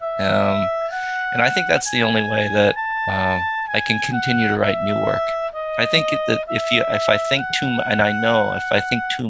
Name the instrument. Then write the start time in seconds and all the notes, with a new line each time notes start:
clarinet
0.00 E5
0.90 F#5
1.84 G#5
2.75 A5
3.67 G#5
4.12 F#5
4.59 E5
5.52 D#5
6.46 E5
7.36 F#5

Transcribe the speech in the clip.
Um, and I think that's the only way that uh, I can continue to write new work. I think that if you if I think too and I know if I think too